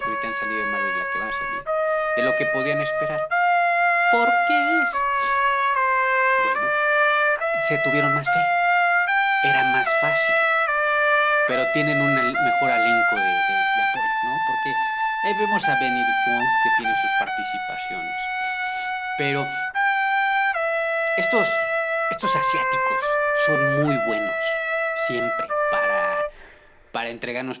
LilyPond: \new Staff \with { instrumentName = "trumpet" } { \time 4/4 \tempo 4 = 73 cis''2 dis''2 | f''2 cis''4 c''4 | d''4 e''4 f''4 g''4 | e''4 d''4 e''4 f''4 |
g''4 a''2 g''4 | a''8 g''8 fis''2. | g''4 e''2 c''4 | d''4 e''2 d''4 | }